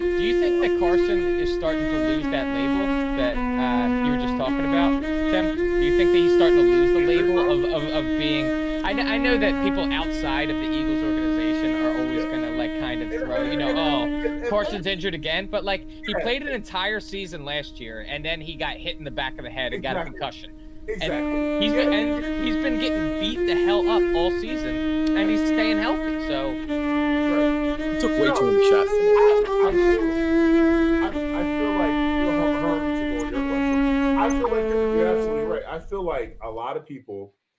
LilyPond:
\new Staff \with { instrumentName = "viola" } { \time 4/4 \tempo 4 = 54 f'4. dis'8 cis'4 b4 | cis'8 dis'8 f'2 dis'4 | cis'4 dis'2. | d'4 dis'2.~ |
dis'2. d'4 | dis'4 f'4 dis'2 | d'4 dis'8 g'8 gis'8 g'16 f'16 e'4 | d'2 cis'4 a4 | }